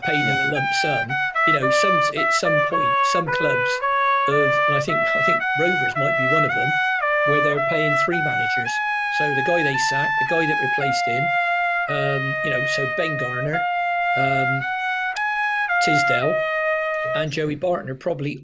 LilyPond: \new Staff \with { instrumentName = "trumpet" } { \time 4/4 \tempo 4 = 111 fis''4 g''4 fis''8 e''8 d''4 | e''8 d''8 cis''4 b'4 cis''4 | d''4 e''4 fis''4 e''4 | fis''4 d''4 e''4 fis''4 |
gis''2 a''4 gis''4 | f''2 dis''2~ | dis''4 f''2 fis''4 | gis''4 f''4 dis''2 | }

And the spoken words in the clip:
paid yeah. in a lump sum. You know, some at some point, some clubs of, and I think I think Rovers might be one of them, where they're paying three managers. So the guy they sacked, the guy that replaced him, um, you know, so Ben Garner, um, Tisdale, yeah. and Joey Barton are probably